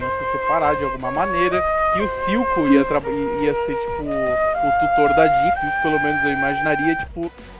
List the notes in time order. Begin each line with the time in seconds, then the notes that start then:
0.00 C5
1.02 C#5
1.51 D#5
1.99 C5
3.02 A#4
4.04 D#5
4.54 F5
5.55 G5